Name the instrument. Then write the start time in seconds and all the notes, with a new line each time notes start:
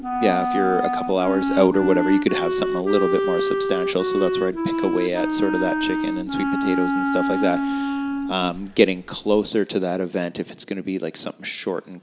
clarinet
0.00 B3
1.14 C#4
1.69 D4
2.25 F#4
2.83 G4
3.95 F#4
4.52 E4
5.13 D#4
6.24 C#4